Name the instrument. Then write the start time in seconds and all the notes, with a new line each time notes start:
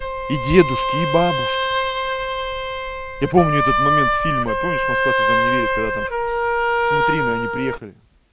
oboe
0.00 C5
3.36 D5
4.46 C5
6.10 A#4